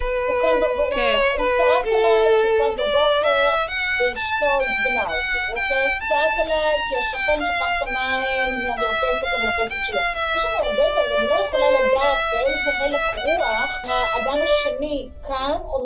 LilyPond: \new Staff \with { instrumentName = "violin" } { \time 4/4 \tempo 4 = 130 b'2 cis''4 b'4 | a'2 d''4 e''4 | fis''4 a''4 g''4 fis''4 | g''4 a''4 ais''4 a''8 g''8 |
f''4 g''2 e''4 | f''4 g''8 f''8 e''4 d''4~ | d''4 c''4 e''4 fis''4 | e''8 fis''16 g''16 fis''4 e''4 d''4 | }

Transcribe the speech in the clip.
הוא קם בבוקר, כן. הוא צעק עליי כי הוא קם בבוקר ואשתו עצבנה אותו, אוקיי? הוא צעק עליי כי השכן שפך את המים מהמרפסת למרפסת שלו. יש לנו הרבה פעמים, ואני לא יכולה לדעת באיזה הלך רוח האדם השני קם או